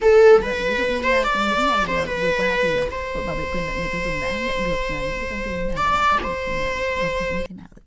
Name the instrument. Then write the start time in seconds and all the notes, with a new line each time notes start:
viola
0.01 A4
0.42 B4
1.03 C5
1.23 D5
1.87 C5
2.06 B4
2.90 C5
5.76 D5
6.23 C5